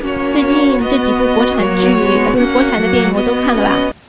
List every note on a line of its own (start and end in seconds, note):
0.00 0.78 A#3
0.00 0.79 C#4
0.00 3.92 F#4
0.00 0.81 C#5
0.81 1.57 B3
0.81 1.58 B3
0.81 1.59 D#5
1.57 1.97 F#3
1.57 1.96 A#3
1.57 2.35 C#5
1.97 2.36 G#3
1.97 2.37 B3
2.35 2.75 A#3
2.35 2.76 C#4
2.35 3.13 F#5
2.76 3.15 F#3
2.76 3.14 A#3
3.14 3.53 B3
3.14 3.92 B3
3.14 3.92 D#5
3.53 3.92 C#4